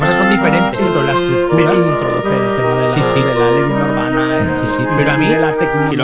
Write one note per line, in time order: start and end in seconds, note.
0.00 0.35 F3
0.00 0.75 C4
0.00 0.37 A4
0.00 0.73 F5
0.37 0.73 G3
0.37 0.72 A#4
0.72 1.10 A3
0.72 1.46 C5
0.72 1.49 C5
0.78 2.22 F4
1.12 1.48 F3
1.47 1.85 A#3
1.47 4.80 A#4
1.47 2.22 D5
1.85 2.22 G#3
2.22 2.59 G3
2.22 2.96 G4
2.22 2.95 D#5
2.60 2.95 D#3
2.95 3.32 F3
2.95 3.33 G#4
2.95 3.69 D5
3.33 3.67 A#3
3.33 3.70 F4
3.67 4.04 G3
3.67 5.72 D#4
3.67 4.45 D#5
4.09 4.43 D#3
4.43 5.17 G#3
4.43 5.19 C5
4.82 5.56 G#4
5.17 5.91 D#3
5.17 5.91 A#4
5.56 5.91 G4
5.72 5.91 C#4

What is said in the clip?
pasa son diferentes, sí, In- pero la estructura. E introduce el tema de la, Sí, sí. de la leyenda urbana eh, Sí, sí. y, Pero de, a mí- y de la Y tecnología